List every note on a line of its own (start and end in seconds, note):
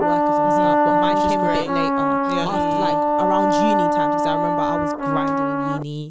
0.00 1.65 D4
1.65 2.48 C#4
2.48 4.98 D4
4.98 5.81 C#4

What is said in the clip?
workers and stuff. But mine Which is came a bit later, Yeah. after Mm. like around uni times, because I remember I was grinding in uni,